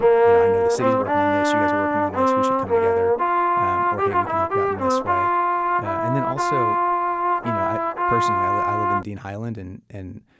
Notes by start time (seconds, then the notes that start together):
0.00 A#3
0.79 C4
1.06 D4
2.14 C4
2.67 A#3
3.18 F4
3.98 G4
4.12 F4
4.26 E4
4.50 G4
4.78 C4
5.06 F4
5.83 E4
6.36 F4
7.43 E4
7.96 F4